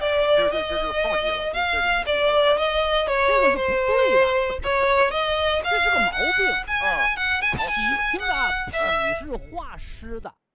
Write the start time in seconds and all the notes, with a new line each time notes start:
0.00 D5
0.51 D#5
1.53 F5
2.06 D5
2.57 D#5
3.07 C#5
3.56 C5
4.63 C#5
5.10 D#5
5.64 F5
6.12 F#5
6.67 G#5
7.16 F#5
7.41 G#5
7.57 A5
7.67 G#5
8.18 F#5
8.72 E5